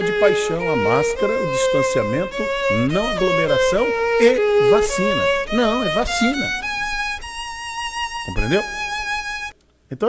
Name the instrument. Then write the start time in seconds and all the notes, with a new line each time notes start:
violin
0.00 G#4
0.58 A#4
1.15 C5
2.31 C#5
2.90 D#5
3.17 C#5
3.46 C5
3.77 A#4
4.35 G#4
4.88 C#5
5.47 D#5
6.06 F5
6.33 F#5
6.61 G#5
7.21 A#5
8.35 G#5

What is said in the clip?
de paixão a máscara, o distanciamento, não aglomeração e vacina. Não, é vacina. Compreendeu? Então